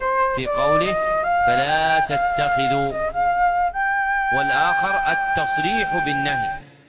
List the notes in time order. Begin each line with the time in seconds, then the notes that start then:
0.00 C5
0.45 D5
0.84 D#5
1.23 F5
1.67 G5
2.08 F5
2.90 D#5
3.12 F5
3.72 G5